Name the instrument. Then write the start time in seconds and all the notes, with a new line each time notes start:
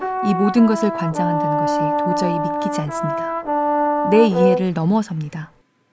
trombone
0.00 F#4
0.56 E4
1.13 D4
2.87 E4
3.45 D4
4.33 B3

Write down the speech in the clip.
이 모든 것을 관장한다는 것이 도저히 믿기지 않습니다. 내 이해를 넘어섭니다.